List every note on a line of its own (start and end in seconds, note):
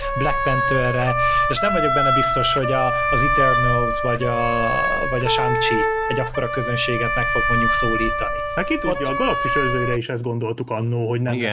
0.00 1.05 C#5
1.05 1.55 D5
1.55 2.60 E5
2.62 4.19 D5
4.19 5.24 C#5
5.24 6.29 A4
6.33 8.93 D5
8.93 9.97 C#5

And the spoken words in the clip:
Black Pantherre, és nem vagyok benne biztos, hogy a, az Eternals vagy a, vagy a Shang-Chi egy akkora közönséget meg fog mondjuk szólítani. Hát ki tudja, Ott- a Galaxis őrzőire is ezt gondoltuk annó, hogy nem Igen.